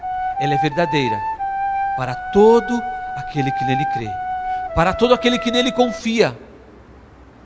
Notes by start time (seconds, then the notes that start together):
0.00 F#5
0.34 G5
0.69 A5
1.38 G5
2.00 F#5
3.35 G5
4.03 F#5
4.68 E5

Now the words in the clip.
ela é verdadeira para todo aquele que nele crê, para todo aquele que nele confia.